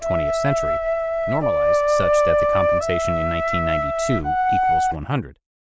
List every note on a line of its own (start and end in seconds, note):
0.00 1.41 E5
1.41 2.79 D5
2.79 4.21 E5
4.22 4.93 F#5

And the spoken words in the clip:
20th century, normalized such that the compensation in 1992 equals 100.